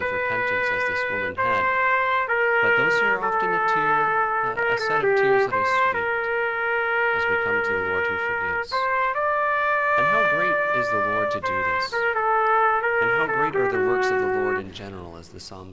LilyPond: \new Staff \with { instrumentName = "trumpet" } { \time 4/4 \tempo 4 = 131 b'2. c''4~ | c''4 ais'2 a'4~ | a'2 ais'8 a'8 g'4 | c''4 ais'2.~ |
ais'2. c''4 | d''1~ | d''4 c''4 ais'8 a'4. | ais'4 a'8 g'8 fis'2 | }